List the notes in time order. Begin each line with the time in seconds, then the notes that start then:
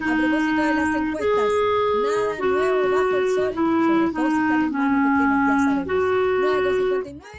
0.00 D#4
1.18 G#4
2.38 F#4
3.53 E4
4.12 D#4
4.70 C#4
5.85 F#4